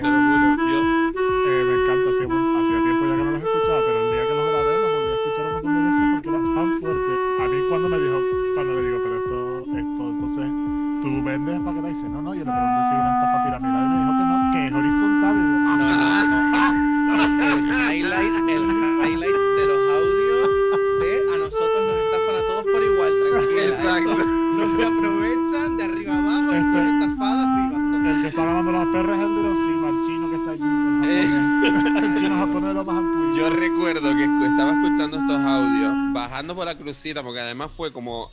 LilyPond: \new Staff \with { instrumentName = "clarinet" } { \time 4/4 \tempo 4 = 53 d'8 e'8 fis'4 e'4 a'4~ | a'4 d'8 e'8 fis'2~ | fis'8 d'2~ d'8 b4 | c'4 d'2. |
e'4 g'2 a'4 | g'4 e'2 d'4 | c'8 d'8 e'2 d'4~ | d'4 e'4 d'4 cis'4 | }